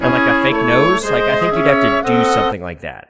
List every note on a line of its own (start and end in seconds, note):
0.00 0.50 C#4
0.00 0.99 E4
0.00 0.51 G#4
0.00 1.00 C#5
0.50 1.01 A3
0.50 1.01 C#5
1.01 1.51 G#3
1.01 2.04 G#4
1.01 1.52 C5
1.01 1.51 D#5
1.51 2.02 C#4
1.51 2.03 C#5
1.51 2.02 E5
2.02 2.53 C4
2.02 2.53 A4
2.02 2.53 D#5
2.02 2.52 F#5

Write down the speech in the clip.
And like a fake nose? Like I think you'd have to do something like that.